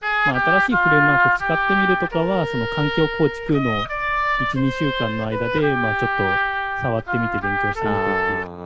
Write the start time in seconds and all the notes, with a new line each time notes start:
0.02 G#4
0.33 G4
0.71 F4
1.39 G4
2.11 A#4
3.53 D#5
3.88 D5
4.55 C5
5.30 B4
5.61 G4
7.06 F4
7.41 G4
7.75 A4